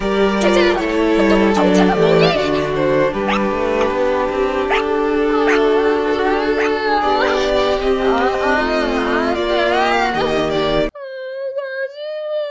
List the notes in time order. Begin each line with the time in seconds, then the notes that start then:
0.00 G3 G4 A#4 D5
0.41 F4
0.76 A3 E4 A4 C#5
1.16 G3
1.55 F#3 D4 D5
1.93 E3 A3 G4
2.33 D3 D4 F#4
2.74 C5
3.12 G3 G4 B4
3.51 A3
3.90 B3
4.29 C4
4.68 D4 A4
5.47 F#4
7.01 B3 G4 D5
7.78 C4 D#5
8.57 A3 F4
9.34 A#3 D5
9.73 D#5
9.91 F5
10.14 D#3 G4 D#5
10.50 D5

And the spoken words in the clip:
제재야, 너 정체가 뭐니? 아, 제재야. 아, 아, 안 돼. 아, 가지